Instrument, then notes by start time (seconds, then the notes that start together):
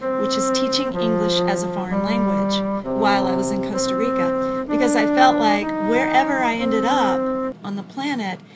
bassoon
0.00 C4
0.92 F3
1.90 G3
2.83 C3
3.72 C4
4.67 D4
5.60 D#4
6.58 C4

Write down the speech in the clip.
which is teaching English as a foreign language while I was in Costa Rica, because I felt like wherever I ended up on the planet,